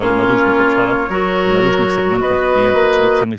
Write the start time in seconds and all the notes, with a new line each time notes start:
0.00 A#3 C#4 F4 C#5
1.08 F#3 F#4 A#4
2.19 B3 B4 D#5
2.73 A#3